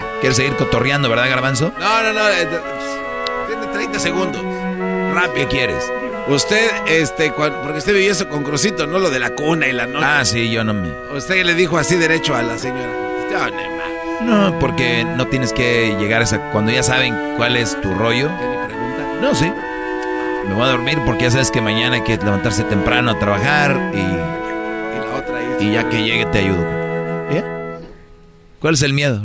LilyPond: <<
  \new Staff \with { instrumentName = "trumpet" } { \time 4/4 \tempo 4 = 69 fis''4 e''4 dis''4 e''4 | fis''4. e''8 dis''4 e''4 | fis''4 dis''2.~ | dis''4. e''4 fis''4 gis''8~ |
gis''4. e''4 fis''4.~ | fis''8 gis''4 a''2 gis''8~ | gis''8 a''4 fis''4 gis''4 fis''8~ | fis''2 e''2 | }
  \new Staff \with { instrumentName = "saxophone" } { \time 4/4 cis''2 dis''4 cis''4~ | cis''4 b'8 ais'8 b'2 | cis''4 b'2.~ | b'4. ais'4 b'4.~ |
b'4. cis''4 a'4.~ | a'8 b'4 a'4 b'4.~ | b'8 cis''4 b'2~ b'8~ | b'8 cis''8 b'8 a'8 gis'2 | }
  \new Staff \with { instrumentName = "cello" } { \time 4/4 a'4 gis'2. | cis'4 fis'2 gis'4 | fis'1~ | fis'4. e'4 fis'4 e'8~ |
e'2~ e'8 d'4.~ | d'4. e'4 fis'4 e'8~ | e'4. dis'4 e'4.~ | e'4 dis'4 b2 | }
  \new Staff \with { instrumentName = "cello" } { \time 4/4 a8 b8 cis'4 c'4 cis'8 b8 | ais8 gis8 fis4 b4 ais8 gis8 | ais4 b2.~ | b4. cis'4 dis'4 e'8~ |
e'8 e4 a4 d4 d'8 | cis'8 b4 cis'4 dis'4 e'8~ | e'8 a4 b8 a8 gis8 fis8 e8 | a4 b4 e2 | }
>>